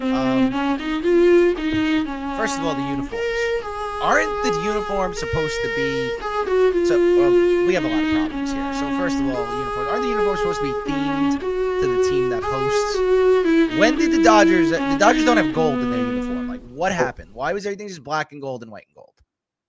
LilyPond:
\new Staff \with { instrumentName = "viola" } { \time 4/4 \tempo 4 = 116 c'4 cis'8 dis'8 f'4 dis'4 | cis'2 ais'4 gis'4~ | gis'2 ais'2 | gis'8 fis'8 f'2 dis'4 |
cis'2 gis'2~ | gis'4 cis'4 fis'2 | gis'4 fis'4 e'8 dis'8 e'4~ | e'8 cis'8 dis'4 b2 | }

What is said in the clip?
Um, first of all, the uniforms aren't the uniforms supposed to be so? Well, we have a lot of problems here. So first of all, uniforms aren't the uniforms supposed to be themed to the team that hosts? When did the Dodgers? Uh, the Dodgers don't have gold in their uniform. Like, what oh. happened? Why was everything just black and gold and white and gold?